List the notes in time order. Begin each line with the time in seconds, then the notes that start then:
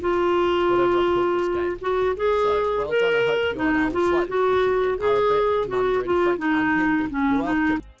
0.00 F4
1.81 F#4
2.16 G#4
2.88 A#4
3.55 D#4
3.91 F4
4.28 F#4
4.98 G#4
5.67 F#4
6.04 F4
6.37 D#4
7.09 C#4
7.43 D#4